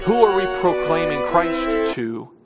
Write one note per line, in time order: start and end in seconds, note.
0.00 0.66 A#3
0.00 1.30 F#4
0.00 0.66 C#5
0.00 0.66 F#5
0.66 1.31 B3
0.66 1.65 B4
0.66 1.30 D5
1.30 1.93 C4
1.30 1.93 E4
1.30 1.93 E5
1.65 1.93 A4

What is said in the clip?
Who are we proclaiming Christ to?